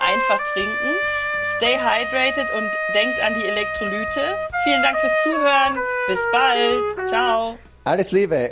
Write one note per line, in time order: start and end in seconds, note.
0.00 0.38 C5
0.38 1.62 D5
1.64 4.51 D#5
4.52 4.93 F5
4.93 5.32 D#5
5.32 5.73 C#5
5.75 6.15 B4
6.15 6.54 A#4
6.54 6.95 G#4
6.97 7.38 F#4